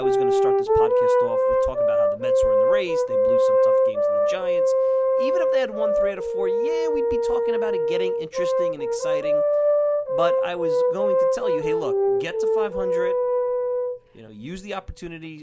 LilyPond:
\new Staff \with { instrumentName = "horn" } { \time 4/4 \tempo 4 = 137 g'4. a'8 b'4 c''4 | d''4 c''4. b'8 c''4~ | c''4 d''4 c''2~ | c''4 d''4 ais'2~ |
ais'2. c''4 | ais'8 c''8 d''2 c''4 | b'4 c''4 b'8 a'8 g'4 | a'4 b'2. | }